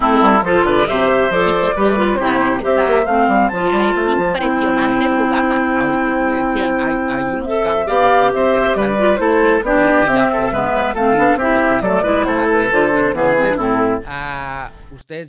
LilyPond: <<
  \new Staff \with { instrumentName = "flute" } { \time 4/4 \tempo 4 = 137 a'4 c''8 d''8 e''4 d''4~ | d''4 c''4 e''4 f''4 | a''2 g''2~ | g''1~ |
g''4 e''4 f''4 e''4 | d''4 c''4 d''4 e''4~ | e''4 f''4 e''4 d''4 | c''8 b'8 c''4 b'4 a'4 | }
  \new Staff \with { instrumentName = "oboe" } { \time 4/4 e'4 a'8 b'8 c''2 | b'4 g'4 c''2~ | c''1~ | c''1~ |
c''2 d''4 c''4 | b'4 a'4 g'4. a'8 | b'4 a'4 g'4 a'8 b'8 | a'2 gis'4 e'4 | }
  \new Staff \with { instrumentName = "clarinet" } { \time 4/4 c'4 f'4 g'4 a'4 | g'8 f'8 e'4 g'4 c'4 | f'2 e'2~ | e'1~ |
e'4 a'4 g'2~ | g'8 f'8 e'4 d'4 c'4 | b4 c'8 d'8 e'4 a8 e'8~ | e'4 f'8 d'8 b8 c'16 d'16 c'4 | }
  \new Staff \with { instrumentName = "bassoon" } { \time 4/4 a8 g8 f8 d8 c4 f4 | g4 c4 c'8 ais8 a8 g8 | f8 g8 a8 f8 c'2~ | c'1~ |
c'2 b4 c'4 | g4 a4 b4 c'4 | gis4 a8 b8 c'4 fis8 gis8 | a4 d4 e4 a,4 | }
>>